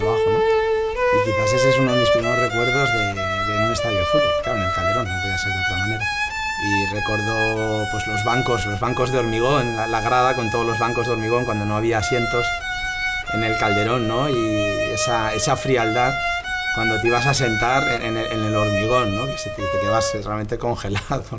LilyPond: \new Staff \with { instrumentName = "violin" } { \time 4/4 \tempo 4 = 95 a'4. b'8 c''4 d''8 e''8 | f''4 e''4 d''4 e''4 | fis''4. gis''8 a''4 gis''4 | fis''2 gis''2~ |
gis''2. f''4 | fis''4 f''4 dis''2~ | dis''4 f''4 fis''4 gis''8 fis''8 | f''8 dis''2~ dis''8 cis''4 | }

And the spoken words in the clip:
abajo. ¿no? Y quizás ese es uno de mis primeros recuerdos de, de en un estadio de fútbol, claro, en el Calderón, no podía ser de otra manera y recuerdo pues los bancos, los bancos de hormigón, la, grada con todos los bancos de hormigón cuando no había asientos en el calderón, ¿no? Y esa, esa frialdad cuando te ibas a sentar en el, en el hormigón, ¿no? Que se te, te, quedas realmente congelado,